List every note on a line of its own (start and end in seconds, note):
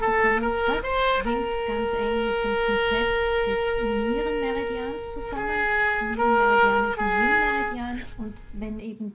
0.00 0.41 A4
0.41 0.82 A#4
0.82 1.23 C5
1.25 5.35 A#4
5.35 6.17 G#4
6.17 6.97 A#4
6.97 7.79 G#4